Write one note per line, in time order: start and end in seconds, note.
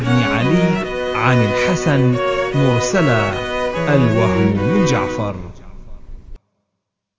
0.00 0.22 A#3
0.00 0.40 C#4
0.00 0.42 C#5
0.00 0.38 F#5
0.23 0.40 G#3
0.38 0.81 F#3
0.38 3.71 F#4
0.38 0.51 B4
0.38 0.68 D#5
0.51 0.82 A#4
0.74 0.84 E5
0.83 2.13 B3
0.83 2.11 B4
0.83 2.13 D#5
2.11 2.51 A#3
2.11 2.51 C#5
2.11 2.52 C#5
2.51 2.90 B3
2.51 2.93 B4
2.51 2.92 D#5
2.90 3.30 A#3
2.90 3.33 C#5
2.90 3.32 E5
3.32 3.73 B3
3.32 4.13 B4
3.32 3.72 D#5
3.71 4.15 E3
3.71 4.11 G#4
3.71 4.54 C#5
4.12 4.54 F#3
4.12 4.33 F#4
4.12 4.55 A#4
4.34 4.53 E4
4.53 5.34 B2
4.53 5.33 D#4
4.53 5.36 F#4
4.53 5.35 B4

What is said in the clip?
بن علي عن الحسن مرسلا. الوهم من جعفر.